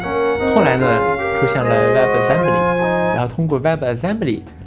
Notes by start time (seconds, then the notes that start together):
0.00 A#3 C#4 A#4 F#5
0.39 C4 D#4
0.78 C#4 F4 G#4 F5
1.18 G4 A#4
1.58 G#3 G#4 C5 D#5
1.97 F#4
2.36 F3 F4
2.43 G#5
2.82 D#4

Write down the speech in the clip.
后来呢，出现了 WebAssembly，然后通过 WebAssembly。